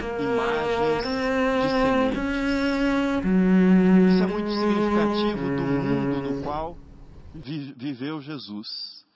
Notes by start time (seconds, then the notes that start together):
0.00 A#3
1.04 C4
2.14 C#4
3.23 F#3
4.28 G#3
5.35 C#3